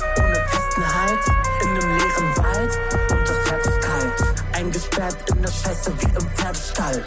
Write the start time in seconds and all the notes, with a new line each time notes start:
0.00 D#5
0.46 C#5
1.43 C5
2.43 A#4